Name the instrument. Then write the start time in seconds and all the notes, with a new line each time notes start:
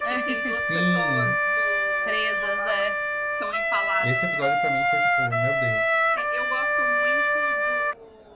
trumpet
0.00 D5
3.52 E5
4.41 F5
5.31 E5
6.16 D5